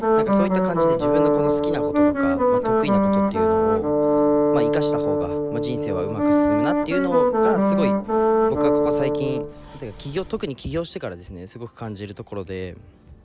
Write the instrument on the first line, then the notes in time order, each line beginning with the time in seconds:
bassoon
0.00 A3
0.26 G3
0.48 F#3
0.74 E3
0.98 D3
1.92 D4
2.13 C#4
2.36 B3
2.62 A3
2.85 G3
3.33 A3
3.80 D3
6.16 D4
6.89 C#4
7.09 B3
7.31 A3
7.55 G3
8.07 A3
8.52 D3